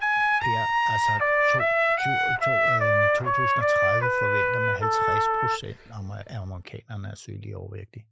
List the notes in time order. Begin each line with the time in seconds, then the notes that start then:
0.00 G#5
0.40 A#5
1.20 D5
1.59 E5
1.97 F#5
2.40 E5
2.79 D5
3.24 C#5
3.60 D5
4.01 B4
4.80 A4